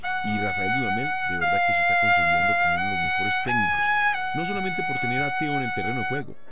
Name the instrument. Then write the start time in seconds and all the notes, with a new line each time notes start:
trumpet
0.03 F#5
1.40 F5
2.77 F#5
3.46 G#5
4.14 F#5